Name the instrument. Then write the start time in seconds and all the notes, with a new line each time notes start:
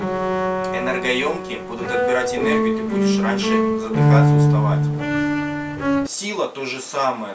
double bass
0.00 F#3
1.85 B3
2.42 A3
2.89 G3
3.42 A3
3.94 D3
4.99 D4
5.79 C#4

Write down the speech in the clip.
энергоемкие, будут отбирать энергию, ты будешь раньше задыхаться, уставать. Сила то же самое.